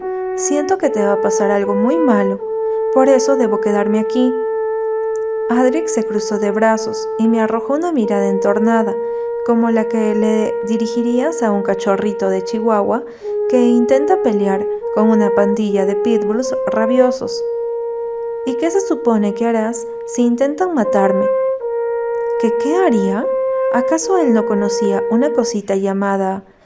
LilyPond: \new Staff \with { instrumentName = "horn" } { \time 4/4 \tempo 4 = 75 fis'4 a'4 b'4 a'4~ | a'1~ | a'2 ais'2~ | ais'1~ |
ais'8 gis'2 ais'4 gis'8~ | gis'8 c''4 ais'2~ ais'8~ | ais'2 c''4 ais'4~ | ais'4 c''4 ais'2 | }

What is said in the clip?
Siento que te va a pasar algo muy malo, por eso debo quedarme aquí. Adric se cruzó de brazos y me arrojó una mirada entornada, como la que le dirigirías a un cachorrito de Chihuahua que intenta pelear con una pandilla de pitbulls rabiosos. ¿Y qué se supone que harás si intentan matarme? ¿Qué qué haría? ¿Acaso él no conocía una cosita llamada